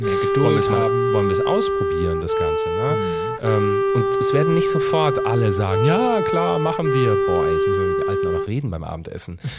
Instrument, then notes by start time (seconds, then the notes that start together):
clarinet
0.00 G4
2.25 A4
3.43 G4
5.67 A4
6.81 G4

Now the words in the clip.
Mehr Geduld wollen wir es mal- haben. Wollen wir es ausprobieren, das Ganze? Ne? Mhm. Ähm, und es werden nicht sofort alle sagen, ja, klar, machen wir. Boah, ey, jetzt müssen wir mit den Alten auch noch reden beim Abendessen.